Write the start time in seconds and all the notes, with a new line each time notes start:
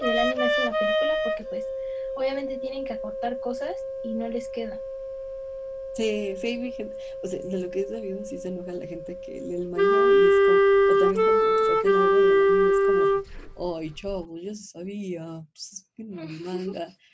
0.00 D#5
0.36 D5
0.70 D#5
1.38 C5
9.75 G4
11.14 A4
11.84 G4